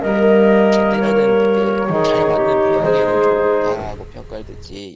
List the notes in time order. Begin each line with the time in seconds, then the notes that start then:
0.00 G3 A#3 A#4 D#5
0.99 C#5
1.89 D#3 D#4 G#4
2.35 G4
2.82 G#3 G#4 C5